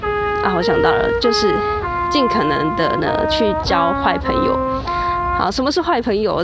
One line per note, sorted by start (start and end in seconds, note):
0.02 0.61 G#4
0.61 1.21 A#4
1.23 1.82 G#4
1.82 3.03 F4
3.05 3.66 D#4
3.66 4.22 C#4
4.22 4.83 C4
4.86 5.43 F4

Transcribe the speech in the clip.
啊，我想到了，就是尽可能的呢去交坏朋友。好，什么是坏朋友？